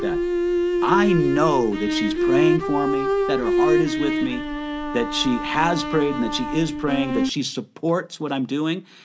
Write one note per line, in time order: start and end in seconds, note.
0.00 1.71 F4
1.72 2.15 D#4
2.16 2.59 F4
2.59 3.42 G4
3.42 3.85 F4
3.85 4.28 D#4
4.30 6.86 D4
6.86 7.29 C4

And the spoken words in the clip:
that, I know that she's praying for me, that her heart is with me, that she has prayed and that she is praying, that she supports what I'm doing,